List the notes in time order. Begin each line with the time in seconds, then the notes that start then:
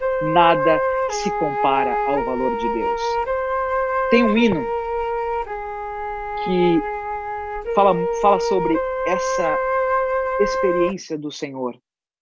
0.00 C5
1.09 G#4
2.16 A#4
3.25 C5
4.35 A#4
5.45 G#4
7.64 A#4
8.73 C5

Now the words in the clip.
Nada se compara ao valor de Deus. Tem um hino que fala, fala sobre essa experiência do Senhor.